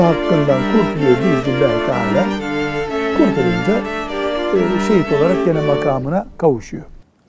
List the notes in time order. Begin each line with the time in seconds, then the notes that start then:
0.00 A#3 D4 F4 D5
0.22 A3
0.48 G3 A#4 E5
0.94 A3 C4 A4
1.00 F5
1.20 G4 E5
1.43 A#3 D4 F4 D5
1.70 A3
1.92 G3 A#4 E5
2.14 F5
2.29 G5
2.37 D3 A4 F5
2.88 A3 C#4 E5
3.14 G3
3.34 F3 D4 F5
3.63 G3
3.84 A3 E5
4.06 A#3 G4 D5
4.36 F4
4.55 G3 A#4 E5
5.04 A3 C#4 A4
5.28 G4
5.50 D3 A3 F#4 D5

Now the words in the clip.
hakkından kurtuluyor biiznillahü teala. Kurtulunca e, şehit olarak gene makamına kavuşuyor.